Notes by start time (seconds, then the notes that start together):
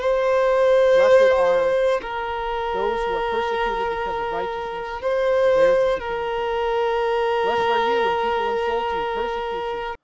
0.00 C5
2.02 A#4
5.01 C5
6.00 A#4